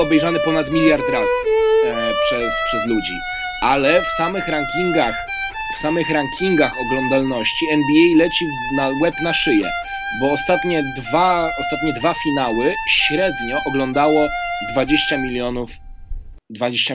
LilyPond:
\new Staff \with { instrumentName = "violin" } { \time 4/4 \tempo 4 = 125 d''4. cis''8 b'4 a'4 | d''4 e''4 fis''2 | e''4 f''2 g''8 a''8 | ais''4~ ais''16 g''8. a''4 ais''4~ |
ais''4 a''2 g''4 | f''8 g''2~ g''8 f''4~ | f''4 ais''4 a''4 g''4~ | g''4 f''2 g''4 | }